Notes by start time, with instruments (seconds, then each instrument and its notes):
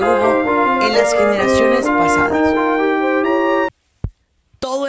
0.00 tuba F4, trombone G#4, horn C5, trumpet F5
0.21 tuba D#4, trombone G4
0.44 tuba D4, trombone F4, horn A#4
0.64 tuba C4
0.72 horn C5
0.92 tuba A#3, trombone A#4, horn D5
1.15 trombone G#4
1.36 tuba C4, trombone G4, horn C5, trumpet D#5
1.80 tuba D4, trombone F4, horn A#4, trumpet F5
2.29 trombone D#4, tuba D#4, trumpet G5
2.55 trombone F4
2.79 trombone G4
3.00 horn C5
3.22 tuba E4, horn C#5, trumpet A#5